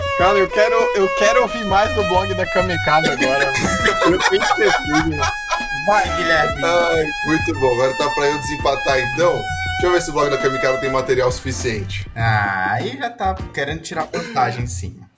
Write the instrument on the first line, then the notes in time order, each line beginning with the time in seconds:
violin
0.00 C#5
0.49 B4
1.00 C#5
1.47 D#5
2.44 E5
2.69 F#5
3.16 G#5
3.64 E5
4.13 F#5
5.11 G#5
6.07 E5
6.55 F#5
7.03 G#5
7.53 A5
8.72 G#5
9.20 F#5
10.17 E5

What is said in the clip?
Cara, eu quero, eu quero ouvir mais do blog da Kamikado agora. eu tenho esquecido. Vai, Guilherme. Ai, muito bom. Agora tá pra eu desempatar então. Deixa eu ver se o blog da Kamikado tem material suficiente. Ah, aí já tá querendo tirar vantagem em cima.